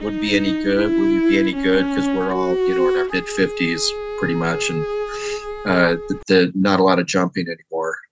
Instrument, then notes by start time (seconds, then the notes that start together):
viola
0.00 D#4
0.74 E4
1.52 C#4
2.30 F#4
3.09 G#4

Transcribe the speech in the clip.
Would be any good? Would we be any good? Because we're all you know in our mid fifties pretty much, and uh, the, the not a lot of jumping anymore.